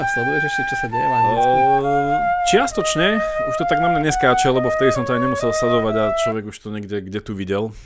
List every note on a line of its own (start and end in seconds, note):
0.00 0.89 G5
0.91 1.36 A5
1.36 1.81 G5
1.82 2.71 F5
2.71 3.58 D#5
3.58 4.03 F5
4.06 4.51 F#5
4.53 4.95 D#5
4.95 5.40 C#5
5.40 5.85 D#5
5.88 6.32 E5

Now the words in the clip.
Sleduješ ešte, čo sa deje v Anglicku? Uh, čiastočne, už to tak na mňa neskáče, lebo vtedy som to aj nemusel sledovať a človek už to niekde, kde tu videl.